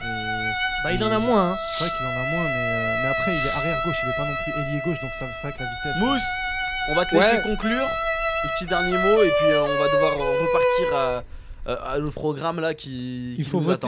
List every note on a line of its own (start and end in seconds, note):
0.00 1.02 F#5
1.02 5.57 E5
5.57 7.60 F#5
7.62 8.63 E5
8.67 8.91 F#5
8.91 9.16 E5
9.16 9.66 D5
9.66 10.17 C#5
10.19 11.20 B4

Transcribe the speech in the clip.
Et bah, il en a moins. hein. c'est vrai qu'il en a moins, mais, euh, mais après, il est arrière gauche, il est pas non plus ailier gauche, donc ça serait que la vitesse. euh, Mousse, on va te laisser Ouais. conclure. Un petit dernier mot et puis euh, on va devoir euh, repartir à, à- à le programme là qui, Il qui faut nous voter.